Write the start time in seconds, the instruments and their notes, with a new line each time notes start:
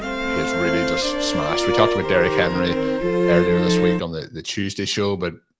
0.00 cello A3, viola C4, violin C5 F5
1.00 cello A#3, viola D4, violin D5
1.48 viola F4, violin A#4
2.00 cello D#3, viola G4, violin C5
2.50 viola C4
3.00 cello F3, viola F4, violin A4
3.50 viola D#4